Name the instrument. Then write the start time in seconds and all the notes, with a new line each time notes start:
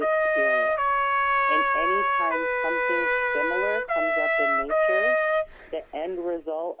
trumpet
0.00 D#5
0.77 C#5
2.30 B4
3.88 E5
4.69 D#5